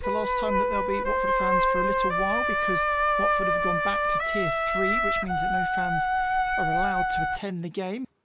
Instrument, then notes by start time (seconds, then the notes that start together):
flute
0.01 B4
1.04 C5
2.10 D5
4.19 E5
5.27 F#5